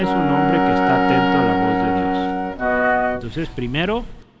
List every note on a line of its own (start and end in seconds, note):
0.00 2.56 F#3
0.00 2.56 C#4
0.00 2.55 A#4
0.00 2.56 F#5
2.56 3.21 B2
2.56 3.20 B3
2.56 3.22 F#4
2.56 3.20 D#5